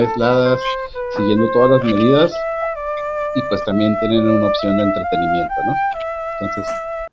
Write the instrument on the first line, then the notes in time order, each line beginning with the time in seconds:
flute
0.00 A4
0.19 B4
0.44 C5
0.93 B4
1.36 C5
1.82 D5
2.30 E5
2.75 D5
3.68 E5
4.14 D5
4.58 E5
5.02 F5
5.49 G5
5.93 E5